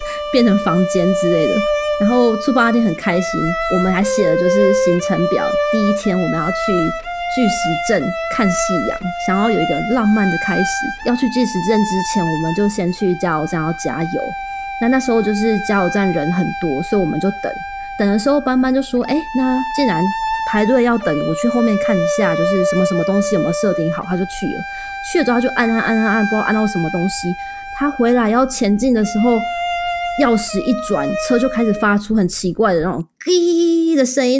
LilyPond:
\new Staff \with { instrumentName = "violin" } { \time 4/4 \tempo 4 = 60 d''2. e''4 | c''4 d''4 e''4 f''4 | e''4 f''4 g''4 a''4~ | a''4 g''2.~ |
g''2. a''4~ | a''4 d''2. | g''1~ | g''4 f''4. dis''4. | }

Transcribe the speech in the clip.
变成房间之类的。然后出发那天很开心，我们还写了就是行程表。第一天我们要去巨石镇看夕阳，想要有一个浪漫的开始。要去巨石镇之前，我们就先去加油站要加油。那那时候就是加油站人很多，所以我们就等。等的时候，班班就说：“哎，那既然……”排队要等，我去后面看一下，就是什么什么东西有没有设定好，他就去了。去了之后他就按按按按按，不知道按到什么东西。他回来要前进的时候，钥匙一转，车就开始发出很奇怪的那种“滴”的声音。